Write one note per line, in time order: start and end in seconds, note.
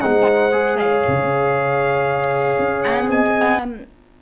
0.00 1.04 G#3
0.00 0.51 D#4
0.00 0.80 C5
0.00 0.77 F#5
0.51 3.59 G#4
0.79 3.09 C#5
0.79 2.82 F5
1.07 2.58 C#3
2.58 3.07 C#4
2.82 3.08 F#5
3.07 3.58 C4
3.07 3.59 D#5
3.07 3.59 G#5